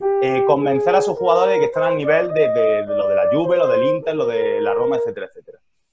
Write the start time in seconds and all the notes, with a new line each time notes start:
0.01 G4
0.57 G#4
1.16 A#4
1.72 C5
2.03 D5
2.29 D#5
2.87 D5
3.43 C5
4.02 A#4